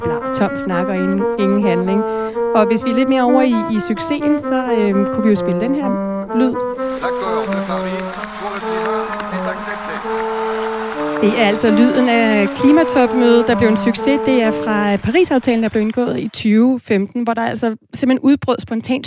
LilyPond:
\new Staff \with { instrumentName = "bassoon" } { \time 4/4 \tempo 4 = 129 ais8 c'8 cis'8 c'8 cis'8 ais8 c'8 ais8 | a4 ais4 c'4 d'8 e'8 | f'8 e'8 d'8 c'8 ais8 c'4 f8~ | f8 g4 a8 b8 c'8 b8 a8 |
g8 fis4 gis4 a4 gis8 | fis8 gis4 a2 d8~ | d4 d'4 cis'4 b4 | a4 g4 a4 d4 | }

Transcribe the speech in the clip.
bla. Tom snakker ingen, ingen handling. Og hvis vi er lidt mere over i, i succesen, så øhm, kunne vi jo spille den her lyd. L'accord de Paris pour le climat est accepté. Det er altså lyden af klimatopmødet, der blev en succes. Det er fra Paris-aftalen, der blev indgået i 2015, hvor der altså simpelthen udbrød spontant